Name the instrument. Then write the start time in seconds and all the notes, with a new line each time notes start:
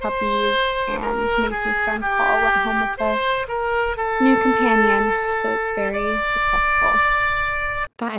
oboe
0.00 C5
1.01 A#4
1.50 G#4
2.01 G4
2.97 C5
3.47 A#4
3.97 A4
5.92 D5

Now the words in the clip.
puppies, and Mason's friend Paul went home with a new companion. So it's very successful. That